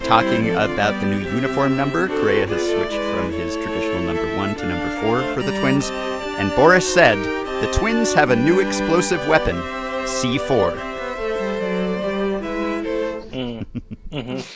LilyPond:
<<
  \new Staff \with { instrumentName = "violin" } { \time 4/4 \tempo 4 = 145 c''4 d''2 e''4~ | e''4 a'4 d''2 | cis''2 e''4 f''4~ | f''4 ais''4 a''2~ |
a''4 g''4 a''2 | g''2. e''4~ | e''4 d''4 e''2 | d''2 e''4 c''4 | }
  \new Staff \with { instrumentName = "violin" } { \time 4/4 e'4 a'8 f'8 g'2~ | g'4 fis'4 gis'8 a'8 b'4 | a'1 | ais'8 c''8 d''4 dis''4 d''4~ |
d''8 c''8 ais'4 dis''4 d''4 | b'2 d''4 c''4~ | c''4 d''4 c''2~ | c''2 b'4 a'4 | }
  \new Staff \with { instrumentName = "viola" } { \time 4/4 c'2 b4 c'4~ | c'4 d'8 e'8 f'4 e'4~ | e'2. d'4~ | d'4 g'2. |
fis'4 g'2 fis'4 | d'2 g'2~ | g'2. a'4~ | a'4 g'4 e'2 | }
  \new Staff \with { instrumentName = "cello" } { \time 4/4 a8 g8 f8 d8 g4 c4~ | c4 c'4 b8 a8 gis4 | a2. d'4 | ais8 a8 g4 c'4 d'4~ |
d'8 dis'4. c'4 d'4 | g2 b4 c'4~ | c'4 b4 c'8 b8 a8 g8 | fis4 g4 gis4 a4 | }
>>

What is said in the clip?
talking about the new uniform number. Correa has switched from his traditional number one to number four for the Twins. And Boras said, the Twins have a new explosive weapon C4. Mm. hmm